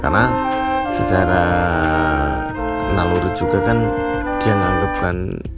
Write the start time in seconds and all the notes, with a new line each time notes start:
0.00 C4 D#4 C5 A5
0.43 G5
0.82 D4 F4 F5
1.26 A#4
1.67 D#4 G5
2.53 A3 C5 F5
3.38 A#3 D4 A#4
3.82 C5
4.21 B3 D5 G5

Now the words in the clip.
Karena secara naluri juga kan dia nganggap kan